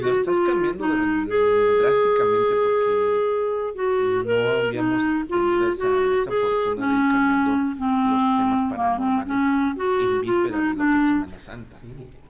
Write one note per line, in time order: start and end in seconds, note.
0.00 0.24 F#4
0.24 0.74 F4
0.79 1.27 D#4
1.27 3.75 G#4
3.75 4.25 F#4
4.25 4.74 A#4
4.74 5.24 D#4
5.29 5.76 F4
5.76 6.26 F#4
6.27 6.77 G#4
6.77 7.77 C#4
7.77 8.75 C4
8.75 8.97 A#3
8.97 9.22 C4
9.25 9.75 C#4
9.76 10.24 F#4
10.24 10.49 F4
10.49 10.74 D#4
10.75 11.25 D4